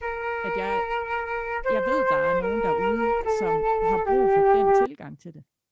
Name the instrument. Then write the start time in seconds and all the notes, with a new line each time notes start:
flute
0.01 A#4
1.64 C5
2.41 A#4
3.24 A4
4.05 G4